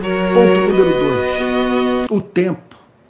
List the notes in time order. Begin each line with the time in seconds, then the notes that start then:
0.00 F#3 F#4 A#4 C#5
0.69 B3 B4 D#5
1.38 B3 F#4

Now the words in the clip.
Ponto número dois. O tempo